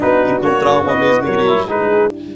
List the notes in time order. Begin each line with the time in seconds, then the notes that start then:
0.00 B3 D#4 F#4 B4
0.42 A#3 F#4 C#5
0.83 B3 B4 D#5
1.24 F#3 A#4 C#5
1.46 E4
1.68 G#3 D#4 G#4 B4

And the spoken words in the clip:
e encontrar uma mesma igreja.